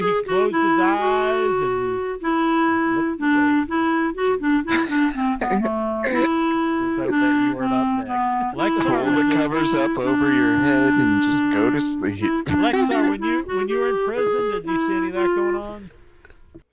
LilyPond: \new Staff \with { instrumentName = "clarinet" } { \time 4/4 \tempo 4 = 123 gis'8 fis'8 e'4 fis'2~ | fis'8 e'2 d'4 e'8~ | e'8 fis'8 d'8 e'8 d'8 c'8 b8 a8~ | a8 e'2 d'4 c'8~ |
c'8 b4 e'4 d'4 e'8~ | e'8 d'2.~ d'8~ | d'4 e'8 d'8 c'8 d'8 e'8 fis'8 | g'4 gis'4 e'4 f'4 | }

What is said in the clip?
He closed his eyes and he looked away. Just hope that you weren't up next. Lexar, Pull the was it- covers up over your head and just go to sleep. Lexar, when you when you were in prison, did you see any of that going on?